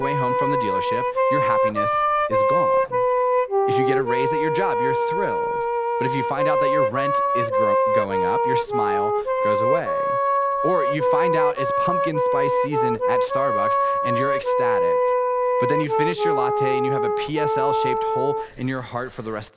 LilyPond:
\new Staff \with { instrumentName = "saxophone" } { \time 4/4 \tempo 4 = 104 b'2 c''4 d''4 | c''4 b'4 g'4 ais'4~ | ais'2. c''4 | cis''4 c''4 ais'4 gis'4 |
c''4 cis''2 b'4 | cis''4 b'4 a'8 b'8 cis''4~ | cis''4 b'2~ b'8 a'8 | gis'2 a'2 | }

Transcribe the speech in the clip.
way home from the dealership, your happiness is gone. If you get a raise at your job, you're thrilled. But if you find out that your rent is gro- going up, your smile goes away. Or you find out it's pumpkin spice season at Starbucks and you're ecstatic. But then you finish your latte and you have a PSL shaped hole in your heart for the rest